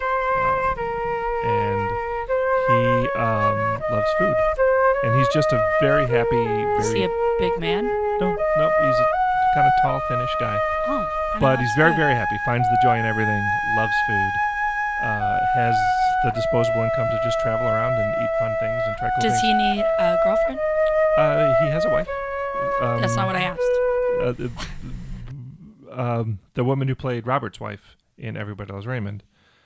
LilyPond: \new Staff \with { instrumentName = "flute" } { \time 4/4 \tempo 4 = 79 c''4 ais'2 c''4 | cis''4 dis''4 c''8 cis''8 dis''4 | ais'8 gis'8 ais'4 gis'4 dis''4 | fis''4 dis''2 gis''4~ |
gis''8 fis''8 gis''2. | fis''4. e''2~ e''8~ | e''4 fis''4 e''4 dis''4 | e''8 dis''8 cis''2 b'4 | }